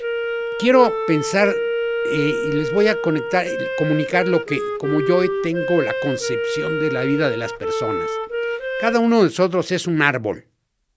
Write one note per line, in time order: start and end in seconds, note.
0.00 0.69 A#4
0.70 1.38 A4
1.38 3.43 A#4
3.43 4.11 C5
4.11 4.45 A#4
4.45 4.80 G#4
4.80 5.49 G4
5.51 6.20 C5
6.20 7.58 A#4
7.60 8.29 A4
8.29 8.59 A#4
8.59 8.94 C5